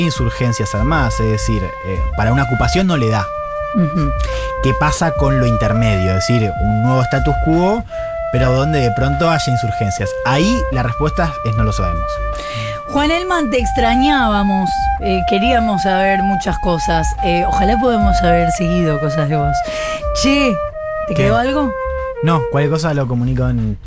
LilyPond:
\new Staff \with { instrumentName = "flute" } { \time 4/4 \tempo 4 = 84 c''2. f''4 | d''2 c''4 d''4 | e''4 f''2 e''4 | f''2 c''4 d''4~ |
d''2. g''4 | gis''8 g''8 f''4 g''4 gis''4 | g''4 f''4 dis''4 f''8 dis''8 | d''4 dis''8 d''8 c''4 ais'4 | }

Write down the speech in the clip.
insurgencias armadas, es decir, eh, para una ocupación no le da. ¿Qué pasa con lo intermedio? Es decir, un nuevo status quo, pero donde de pronto haya insurgencias. Ahí la respuesta es no lo sabemos. Juan Elman, te extrañábamos. eh, queríamos saber muchas cosas. Eh, ojalá podamos haber seguido cosas de vos. Che, ¿te ¿Qué? quedó algo? No, cualquier cosa lo comunico en,